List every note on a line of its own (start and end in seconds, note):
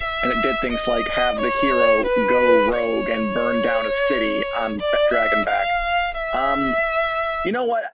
0.00 0.68 E5
0.70 1.38 D#5
1.38 2.03 C#5
2.03 2.71 B4
2.73 4.77 C#5
4.79 5.11 D5
5.11 5.45 E5
5.47 6.14 F5
6.14 7.49 E5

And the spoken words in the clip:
and it did things like have the hero go rogue and burn down a city on Dragonback. Um, you know what?